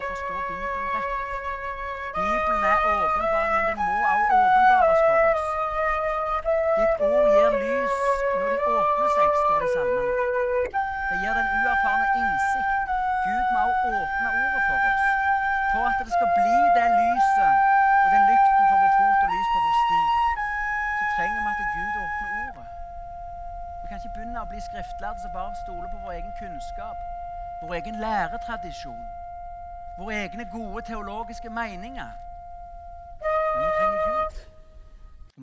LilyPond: \new Staff \with { instrumentName = "flute" } { \time 4/4 \tempo 4 = 56 cis''2 dis''4 e''8 gis''8 | fis''8 e''8 dis''4 e''8 d''8 cis''4 | d''4 b'4 g''2 | fis''4 g''2 f''4 |
g''2 ais''4 gis''4~ | gis''4 f''2.~ | f''1~ | f''2. dis''4 | }